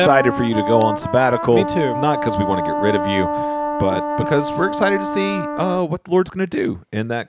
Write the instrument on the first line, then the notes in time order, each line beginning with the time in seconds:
trombone
0.00 C#4
0.50 D4
1.00 E4
1.51 D4